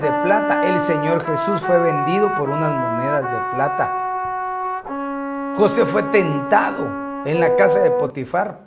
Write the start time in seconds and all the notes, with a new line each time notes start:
0.01 D4
1.23 E4
1.62 F#4
2.44 E4
3.22 F#4
4.87 C#4
7.30 B3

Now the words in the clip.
de plata. El Señor Jesús fue vendido por unas monedas de plata. José fue tentado en la casa de Potifar,